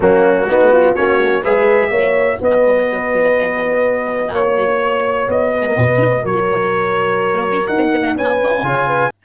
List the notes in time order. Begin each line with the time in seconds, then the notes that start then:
0.00 F#3 A#3 C#4 F#4
0.48 B3 D#4
0.71 F4
0.95 A#3 C#4 F#4 C#5
1.41 G#3 G#4 B4 E5
1.90 A#3 F#4 C#5
2.41 B3 B4 D#5
4.31 A#3 C#5
5.28 B3 D#5
5.54 B4
5.67 A#4
5.77 B2 B4
6.21 F#3 A#4 C#5
7.67 D#4 F#5
8.15 C#4 B4 G#5
8.62 C#3 F4 C#5
8.87 B4